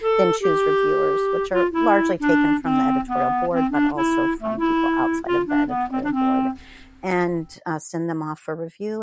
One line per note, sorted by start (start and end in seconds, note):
0.00 0.40 A4
0.40 1.50 G4
1.51 1.71 F4
1.71 2.14 E4
2.19 2.61 D4
2.61 3.05 C4
3.06 3.49 B3
3.51 3.69 C4
3.69 3.91 D4
3.94 4.38 E4
4.39 4.57 A3
4.57 5.23 E4
5.25 5.45 F4
5.45 5.66 D4
5.66 5.88 B3
5.89 6.00 C4
6.03 6.11 D4
6.11 6.55 C4